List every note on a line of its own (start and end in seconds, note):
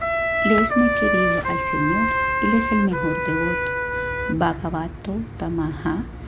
0.00 0.69 E5
0.69 1.42 D5
1.44 2.90 C5
2.92 4.38 B4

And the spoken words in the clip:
le es muy querido al Señor, Él es el mejor devoto. Bhagavato Tamaha